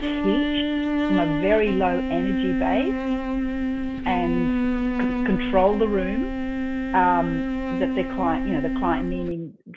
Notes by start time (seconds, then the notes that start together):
0.00 D4
1.64 C4
4.03 B3
5.69 C4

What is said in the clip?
teach from a very low energy base and c- control the room um, that the client, you know, the client meaning